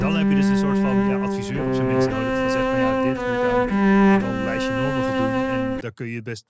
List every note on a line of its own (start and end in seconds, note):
0.00 1.56 G3
1.57 2.10 C3
2.11 3.16 C4
3.16 3.68 B3
3.70 4.20 G3
4.20 5.78 C4